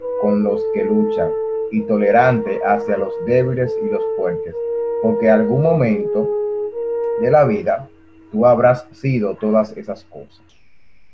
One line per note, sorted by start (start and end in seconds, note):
0.00 0.40 B4
0.40 1.73 A4
1.76 3.62 A#4
3.62 4.51 A4
4.51 5.84 A#4
5.84 6.72 G#4
6.72 7.39 A#4
7.41 7.63 G#4